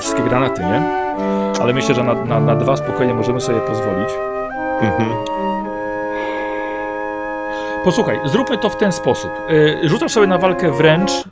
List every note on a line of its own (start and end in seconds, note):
0.00 0.56 C#4
0.00 0.56 E4
0.00 0.30 A4
0.00 0.58 E5
0.30 0.58 G4
0.58 1.70 D4
0.58 1.14 D4
0.58 1.12 F#4
0.58 1.14 F#5
1.12 1.70 G3
1.12 1.69 B4
1.12 2.27 E5
1.70 2.26 A3
1.70 2.27 C#4
1.70 1.98 A4
1.99 2.27 G4
2.26 2.82 D3
2.26 2.83 A3
2.26 2.81 F4
2.26 3.39 D5
2.81 3.38 B3
2.81 3.37 D4
2.81 4.49 G4
3.37 4.49 C4
3.37 4.78 C4
3.37 4.49 D#5
4.49 10.11 D#4
4.49 5.05 C5
4.49 5.05 G5
4.80 5.07 A#3
5.05 5.35 G#3
5.05 5.61 C#5
5.05 5.62 A#5
5.35 5.61 G3
5.61 10.10 G#3
5.61 10.12 C5
5.61 10.68 G#5
10.10 10.38 C#4
10.10 11.23 F4
10.10 10.95 C#5
10.40 10.66 C4
10.66 10.94 A#3
10.66 10.95 A#5
10.95 11.23 C#4
10.95 11.23 C5
10.95 11.23 G#5